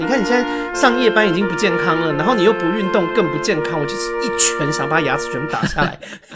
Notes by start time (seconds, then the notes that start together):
0.00 A#3 D4 F4 A#4
0.69 A3 F4 C5
1.39 A#3 A#4 D5
2.08 F3 A4 C5
2.79 A3 C5
3.49 A#3 A#4 D5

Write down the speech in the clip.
你看你现在上夜班已经不健康了，然后你又不运动更不健康。我就是一拳想把牙齿全部打下来。